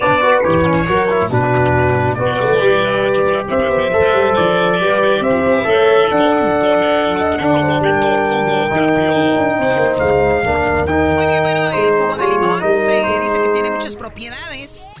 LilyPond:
<<
  \new Staff \with { instrumentName = "trumpet" } { \time 4/4 \tempo 4 = 138 d''4 cis''2 b'4~ | b'4 d''2. | e''2 d''2 | e''2 fis''2~ |
fis''2 g''2~ | g''2. f''4~ | f''4 g''2 c''4 | cis''4 dis''4 c''2 | }
  \new Staff \with { instrumentName = "horn" } { \time 4/4 cis''8 b'4. ais'4 fis'4~ | fis'4 b'2. | c''2. b'4 | c''4 cis''4 d''2~ |
d''8 dis''8 d''8 c''8 ais'2~ | ais'2 c''2 | ais'2. gis'4~ | gis'4 ais'4 gis'2 | }
  \new Staff \with { instrumentName = "trombone" } { \time 4/4 d'8 fis'8 g'8 cis'8 fis'8 e'8 d'4~ | d'4 fis'4 g'2~ | g'4 a'2 g'4~ | g'4 a'2.~ |
a'4 d'2. | dis'1 | d'4 dis'2. | f'4 dis'2. | }
  \new Staff \with { instrumentName = "tuba" } { \time 4/4 b4 e4 fis4 b,4~ | b,4 b8 a8 g2 | c'8 b8 a8 g8 f4 g4 | c'4 a4 d'2~ |
d'4 d4 g2 | dis4 dis'8 d'8 c'8 ais8 gis4 | ais4 dis2 gis4 | g8 f8 g4 gis2 | }
>>